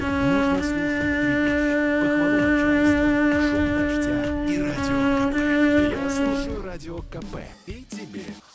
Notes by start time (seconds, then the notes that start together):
0.00 C#4
0.59 D4
4.75 C#4
5.32 D4
5.94 C#4